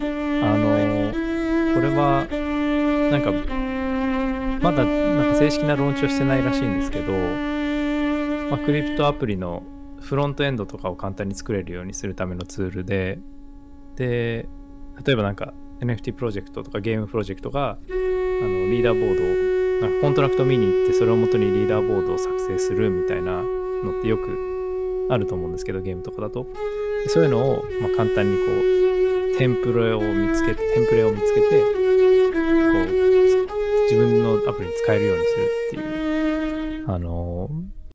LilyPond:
\new Staff \with { instrumentName = "viola" } { \time 4/4 \tempo 4 = 52 d'4 e'4 d'4 c'4 | d'4 cis'4 d'2 | cis'1~ | cis'2.~ cis'8 fis'8~ |
fis'1~ | fis'2. gis'4 | fis'2 e'8 a'8 gis'8 fis'8 | e'8 fis'8 gis'4 ais'4 dis'4 | }